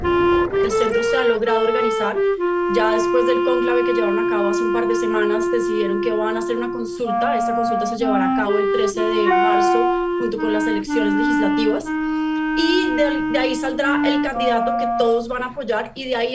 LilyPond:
\new Staff \with { instrumentName = "clarinet" } { \time 4/4 \tempo 4 = 126 f'4 g'8 a'8 ais'4 a'4~ | a'8 g'8 f'2.~ | f'1~ | f'2~ f'8. ais4~ ais16~ |
ais8. c'4 g'4 f'4~ f'16~ | f'4.~ f'16 dis'4 d'4~ d'16~ | d'8. dis'2.~ dis'16~ | dis'4 d'4 ais2 | }